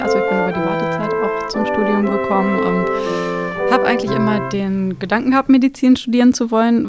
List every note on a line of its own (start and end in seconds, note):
0.00 0.54 A3
0.00 0.26 C4
0.00 0.51 C5
0.00 0.50 F5
0.26 0.51 D4
0.50 1.05 E3
0.50 1.53 E4
0.50 1.01 B4
0.50 1.00 G5
1.01 1.54 A3
1.01 1.52 A4
1.01 1.51 C5
1.53 2.04 B3
1.53 2.03 D4
1.53 2.54 G4
1.53 2.02 D5
2.02 3.54 C4
2.02 2.30 C4
2.02 3.03 E5
2.30 2.53 B3
2.53 2.78 A3
2.53 3.53 A4
2.80 3.05 G3
3.04 3.55 F3
3.04 4.05 D5
3.53 4.06 G3
3.53 4.05 B3
3.53 4.54 G4
4.05 4.56 C3
4.05 4.55 E4
4.05 4.58 C5